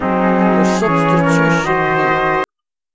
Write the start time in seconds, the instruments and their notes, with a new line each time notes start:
0.00 cello F#3, saxophone C4, trumpet D#4, flute G#4
0.80 cello E3, saxophone C#4, trumpet G#4, flute C#5
1.25 trumpet A#4
1.62 cello D#3, saxophone F#4, trumpet C5, flute D#5